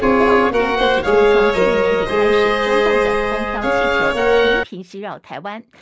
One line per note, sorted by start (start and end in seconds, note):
0.00 0.51 C4
0.00 0.53 F4
0.00 0.52 G#4
0.00 0.52 C#5
0.51 1.03 A#3
0.51 1.05 F#4
0.51 0.77 A#4
0.51 1.02 F#5
0.77 1.02 C5
1.02 1.54 G#3
1.02 1.54 G#4
1.02 2.05 C#5
1.02 1.52 F5
1.52 2.06 F#3
1.52 2.06 A#4
1.52 3.59 D#5
2.05 3.63 G#3
2.05 4.15 G#4
2.05 3.60 C5
3.61 4.14 C#4
3.61 4.63 C#5
3.61 4.13 F5
4.14 4.63 A#3
4.14 4.63 A#4
4.14 4.63 F#5